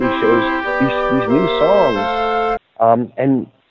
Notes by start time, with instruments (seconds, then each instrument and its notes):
0.00 bassoon C4, clarinet E4, oboe G4, flute C5
0.63 bassoon B3, clarinet G4, flute D5
1.25 bassoon A#3, oboe C5, flute E5
1.93 bassoon A3, clarinet A4, flute F5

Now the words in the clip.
these shows, these these new songs. Um, and